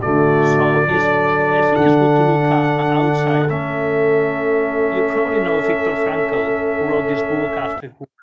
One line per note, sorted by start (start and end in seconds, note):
0.00 0.86 D3
0.00 0.87 A3
0.00 0.87 F#4
0.00 1.75 D5
0.86 1.73 F#3
0.86 3.48 D4
0.86 7.80 A4
1.75 3.50 D3
1.75 3.49 F#5
3.49 7.80 A3
3.49 7.80 C#4
3.49 7.80 E5